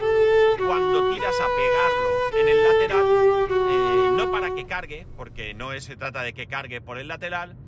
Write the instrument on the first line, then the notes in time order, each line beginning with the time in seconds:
violin
0.00 A4
0.58 F#4
1.18 B4
2.31 A4
2.91 G4
3.49 F#4